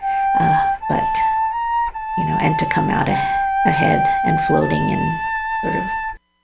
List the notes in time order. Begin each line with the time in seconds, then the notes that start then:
0.00 G5
0.80 A5
1.51 A#5
1.93 A5
3.07 G5
4.60 A5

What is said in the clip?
uh, but you know, and to come out a- ahead and floating and sort of